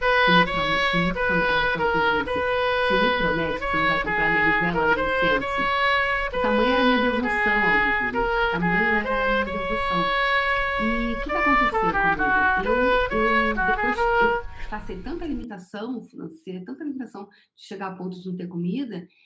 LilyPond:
\new Staff \with { instrumentName = "oboe" } { \time 4/4 \tempo 4 = 133 b'4 cis''4. b'4. | ais'4 b'2. | cis''4 gis'4. ais'8 c''4 | cis''2 b'2 |
gis'2 ais'4 gis'4 | c''4 cis''2.~ | cis''4 d''4 a'8 g'8 fis'4 | b'4 cis''4 fis'8 gis'8 ais'4 | }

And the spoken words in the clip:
Você me promete, me promete. Ela estava com dinheiro assim. Você me promete que você não vai comprar nem vela, nem incenso? O tamanho era minha devoção ao divino. A tamanho era a minha devoção. E o que, que aconteceu comigo? Eu, eu depois eu passei tanta limitação financeira, tanta limitação de chegar a ponto de não ter comida,